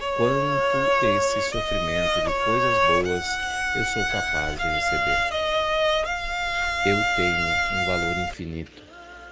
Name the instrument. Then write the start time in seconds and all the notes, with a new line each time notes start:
violin
0.00 C#5
1.51 D#5
2.27 C#5
3.04 F#5
4.58 F5
5.31 D#5
6.04 F5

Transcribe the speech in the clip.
quanto desse sofrimento de coisas boas eu sou capaz de receber. Eu tenho um valor infinito